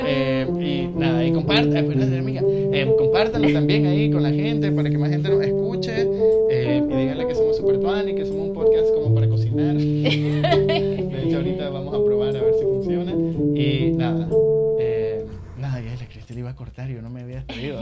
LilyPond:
\new Staff \with { instrumentName = "tuba" } { \time 4/4 \tempo 4 = 126 c'4 f4 e4 d4 | c4 g4 a4 d4~ | d2. g4 | fis8 g8 a4 d'8 c'8 b8 a8 |
g2 a4 a,4 | d2 g4 fis8 e8 | fis4 gis4 a8 g8 f8 e8 | d4 e4 a2 | }